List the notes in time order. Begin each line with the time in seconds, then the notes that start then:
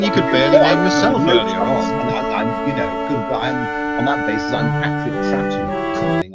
0.00 C#4 E4 A4 E5
0.57 D4 F#5
1.12 A3 C#4 E5
3.39 D4 F#5
4.55 D3
5.10 G3 G4 B4
5.67 F#3 E4 C#5
5.99 E3